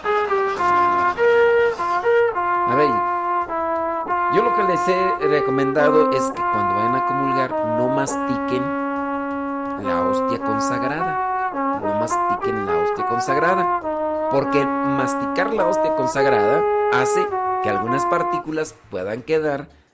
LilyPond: \new Staff \with { instrumentName = "trombone" } { \time 4/4 \tempo 4 = 104 gis'8 g'8 f'4 ais'4 f'8 ais'8 | f'2 e'4 f'4~ | f'4 g'4 c'4 f'4~ | f'4 dis'4 cis'2~ |
cis'4 c'4 cis'4 fis'4 | cis'8 dis'8 f'8 g'8 gis'8 fis'8 f'4 | dis'4 cis'2 dis'4 | gis'2 fis'4 f'4 | }